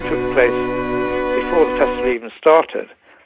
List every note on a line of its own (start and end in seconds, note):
0.00 1.05 B2
0.00 2.13 D4
0.00 2.13 F#4
0.00 2.13 B4
1.10 2.13 B3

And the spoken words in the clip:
took place before the festival even started,